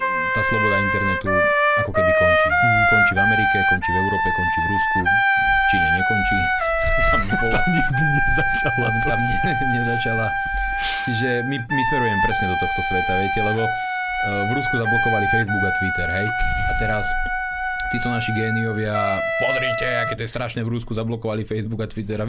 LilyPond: \new Staff \with { instrumentName = "trumpet" } { \time 4/4 \tempo 4 = 95 c''2 d''4 dis''4 | f''4 g''4 a''2 | g''4. fis''4 e''4 fis''8~ | fis''8 g''2.~ g''8~ |
g''2~ g''8 a''4 g''8~ | g''4. fis''2 g''8~ | g''8 fis''2.~ fis''8~ | fis''2 e''2 | }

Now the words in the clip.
tá sloboda internetu ako keby končí. Mm. Končí v Amerike, končí v Európe, končí v Rusku, v Číne nekončí. Tam bola Nikdy nezačala. tam, tam ne, nezačala. Čiže my, my smerujeme presne do tohto sveta, viete, lebo v Rusku zablokovali Facebook a Twitter, hej? A teraz títo naši géniovia, pozrite, aké to je strašné v Rusku, zablokovali Facebook a Twitter a